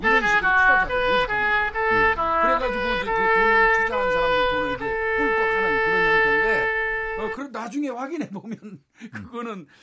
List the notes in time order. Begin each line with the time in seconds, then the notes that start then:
0.02 A4
0.21 G#4
0.42 F#4
0.89 B4
1.28 G#4
1.74 A4
2.16 E4
2.61 B4
3.06 A4
3.91 B4
4.79 A4